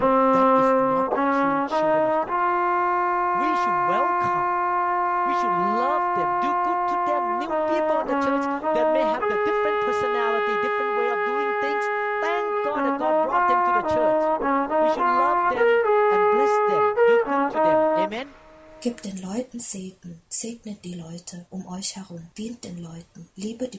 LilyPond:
\new Staff \with { instrumentName = "trombone" } { \time 4/4 \tempo 4 = 106 c'2 cis'4 dis'4 | f'1~ | f'1~ | f'4~ f'16 dis'4 cis'4 dis'8.~ |
dis'16 gis'2.~ gis'8.~ | gis'2~ gis'8 cis'8 dis'8 f'8~ | f'8 dis'4 cis'8 dis'8 f'4 ais'8 | gis'2 ais'8 cis'8 dis'4 | }